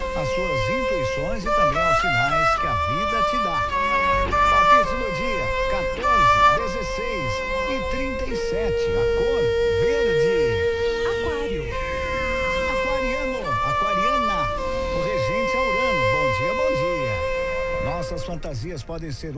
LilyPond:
\new Staff \with { instrumentName = "viola" } { \time 4/4 \tempo 4 = 105 c''2~ c''8 d''8 e''8 f''8 | e''8 d''2 cis''4 d''8~ | d''8 c''2 d''4 c''8~ | c''2~ c''8 ais'4.~ |
ais'1~ | ais'8 c''2. d''8~ | d''4. c''2~ c''8~ | c''1 | }